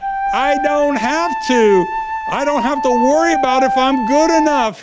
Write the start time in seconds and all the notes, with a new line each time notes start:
0.00 G5
0.77 A5
2.33 A#5
2.73 A5
3.12 G5
3.90 A5